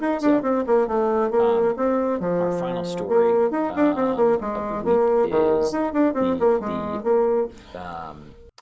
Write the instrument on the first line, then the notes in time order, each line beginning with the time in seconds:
bassoon
0.00 D#4
0.20 D4
0.42 C4
0.66 A#3
0.87 A3
1.30 A#3
1.76 C4
2.19 F3
3.08 A#3
3.50 D#4
3.76 D4
3.95 C4
4.16 A#3
4.40 G#3
4.84 A#3
5.30 D#3
5.71 D#4
5.93 D4
6.13 C4
6.40 A#3
6.60 G#3
7.03 A#3